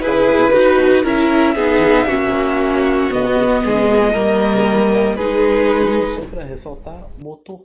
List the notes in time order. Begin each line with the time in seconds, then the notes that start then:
0.00 E4 G#4 B4
0.52 D#4 F#4
1.02 C#4 E4 A#4 E5
1.55 B3 D#4 G#4
2.06 A#3 C#4 F#4
3.11 B3 D#5
3.64 G#3 G#4
4.12 G3 A#3 A#4
5.15 G#3 D#4 G#4 B4